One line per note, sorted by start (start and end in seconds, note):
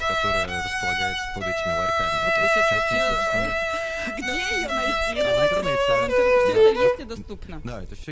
0.00 0.47 E5
0.48 1.40 F#5
1.40 4.21 E5
4.21 4.67 F#5
4.68 5.15 E5
5.15 5.62 D5
5.63 6.08 C#5
6.08 6.54 B4
6.54 6.75 A4
6.75 6.98 B4